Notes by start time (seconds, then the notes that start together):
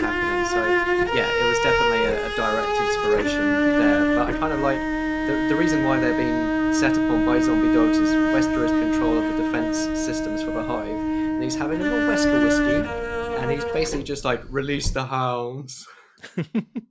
0.00 F4
1.06 A#4
2.11 G#4
3.20 D4
4.30 D#4
11.80 D4
12.84 A#3